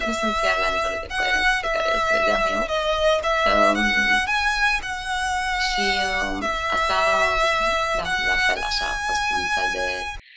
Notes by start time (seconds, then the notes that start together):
0.00 E5
1.10 F#5
1.63 E5
2.67 D#5
3.23 E5
3.74 F#5
4.26 G#5
4.82 F#5
6.41 E5
8.04 F#5
8.56 G#5